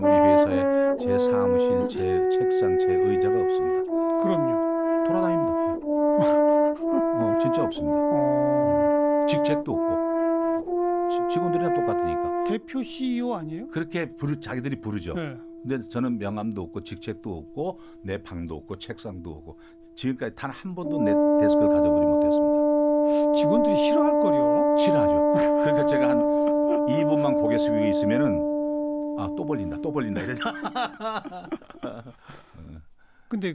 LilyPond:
\new Staff \with { instrumentName = "horn" } { \time 4/4 \tempo 4 = 62 d'8 cis'8 b4 fis'2 | e'2 d'4 e'4 | d'2 e'4 f'4~ | f'4 e'2.~ |
e'1~ | e'4. d'2~ d'8~ | d'1~ | d'1 | }